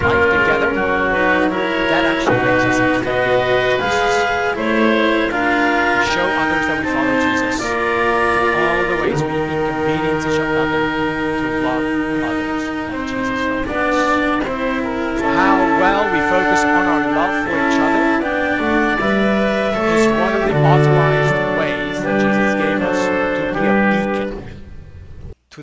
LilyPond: <<
  \new Staff \with { instrumentName = "clarinet" } { \time 4/4 \tempo 4 = 79 ais'4. b'8 cis''4 b'4 | dis''4 f''4 cis''4 f''4 | g''4 a''4 ais''2 | g''1~ |
g''1 | a''4 fis''4. g''8 a''4 | g''8 fis''8 e''2 d''4~ | d''4 b'4 c''4 b'4 | }
  \new Staff \with { instrumentName = "oboe" } { \time 4/4 f'4 fis'4 ais'4 fis'4 | b'2 c''4 ais'4~ | ais'4 c''4 d''2 | ais'1~ |
ais'4 c''4 d''4 c''8 ais'8 | a'1 | d''2 cis''4 a'4~ | a'4 g'4 a'4 g'4 | }
  \new Staff \with { instrumentName = "cello" } { \time 4/4 cis'4. dis'8 e'4 dis'4 | fis'4 gis'4 e'4 f'4 | dis'2 f'2 | dis'1~ |
dis'2 d'4 e'4~ | e'4 d'2 e'4 | d'4 b'4 a'8 g'8 fis'4 | d'1 | }
  \new Staff \with { instrumentName = "double bass" } { \time 4/4 ais8 gis8 fis2 b,4 | b4 gis4 a4 d'4 | dis'4 c'4 ais2 | dis1 |
dis'4 c'4 b4 c'4 | cis'4 d'2 cis'4 | b8 a8 g4 a4 d4 | fis4 g4 fis4 g4 | }
>>